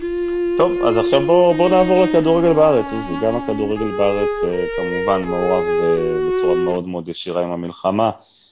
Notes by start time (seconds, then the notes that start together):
0.00 F4
1.49 D#4
2.23 C#4
3.75 G#4
4.52 A#4
5.24 G#4
5.97 F#4